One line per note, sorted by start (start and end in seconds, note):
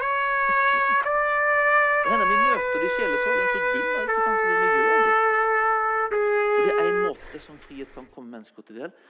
0.00 1.02 C#5
1.04 2.04 D5
2.04 2.55 C#5
2.55 4.08 B4
4.08 6.11 A4
6.12 7.13 G#4